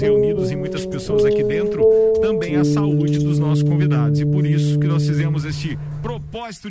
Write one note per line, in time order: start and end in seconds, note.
0.00 0.34 G#3
0.34 1.06 F#3
1.07 1.77 G#3
1.77 2.47 A3
2.47 5.33 D3